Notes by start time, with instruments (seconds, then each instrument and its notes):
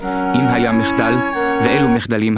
0.00 bassoon F#3, clarinet C#4, oboe A#4, flute F#5
0.66 bassoon C#4, clarinet E4, oboe C#5, flute G#5
1.32 bassoon A#3, clarinet C#4, flute F#5